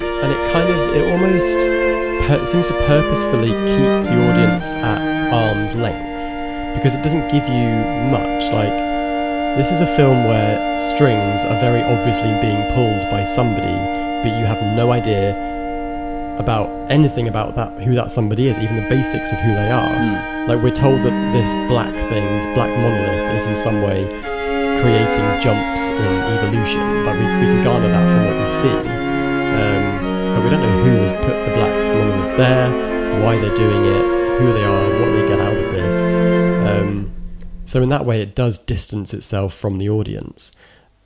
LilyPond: <<
  \new Staff \with { instrumentName = "violin" } { \time 4/4 \tempo 4 = 52 d''4 c''4 d''4 dis''8 f''8 | g''4 f''2.~ | f''1~ | f''1 |
g''2 ais''4 gis''4~ | gis''4 f''4. fis''8 gis''4 | dis''4 f''4 dis''2~ | dis''4 cis''2 c''4 | }
  \new Staff \with { instrumentName = "violin" } { \time 4/4 ais'4 c''4 ais'2~ | ais'1~ | ais'1~ | ais'1~ |
ais'2. c''4~ | c''4 gis'4 ais'4 gis'4~ | gis'8 fis'8 f'4 ais'4 gis'4 | fis'8 f'4. e'4 f'4 | }
  \new Staff \with { instrumentName = "viola" } { \time 4/4 f'2. g'8 d'8 | dis'4 d'2.~ | d'1~ | d'1 |
dis'1~ | dis'4 cis'2. | c'4 cis'2 c'4~ | c'4 f4 g4 a4 | }
  \new Staff \with { instrumentName = "cello" } { \time 4/4 ais4 a4 ais8 gis8 g8 f8 | dis4 ais2.~ | ais1~ | ais1 |
dis'2 g4 gis4~ | gis4 cis'8 b8 ais4 gis8 fis8 | f8 dis8 cis4 fis4 gis4 | a4 ais4 ais,4 f4 | }
>>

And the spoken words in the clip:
and- it kind of it almost per, seems to purposefully keep the audience at arm's length because it doesn't give you much. Like this is a film where strings are very obviously being pulled by somebody, but you have no idea about anything about that who that somebody is, even the basics of who they are. Hmm. Like we're told that this black thing, this black monolith, is in some way creating jumps in evolution. Like we we can garner that from what we see, um, but we don't know who has put the black monolith there, why they're doing it, who they are, what they get out of this. Um, so in that way, it does distance itself from the audience.